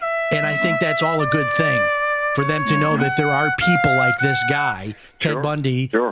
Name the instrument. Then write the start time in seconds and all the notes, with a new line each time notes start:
trumpet
0.00 E5
1.19 D5
2.37 C#5
2.98 F#5
3.60 F5
4.18 F#5